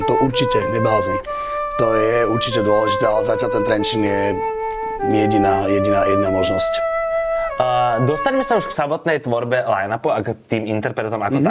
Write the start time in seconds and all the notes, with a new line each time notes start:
0.00 A4
0.31 B4
0.59 C5
1.25 D5
2.50 C5
3.14 B4
3.77 A4
4.99 G4
5.62 D5
6.25 E5
7.49 C#5